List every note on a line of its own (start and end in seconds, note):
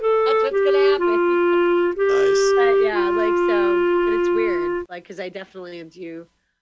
0.00 0.48 A4
0.50 0.97 G4
0.97 1.94 F4
1.96 2.92 G4
2.92 4.85 F4